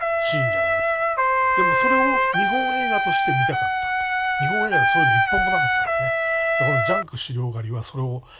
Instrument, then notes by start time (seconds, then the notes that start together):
trumpet
0.00 E5
1.17 C5
2.33 G5
3.51 F#5
4.70 G5
5.27 F#5
5.86 E5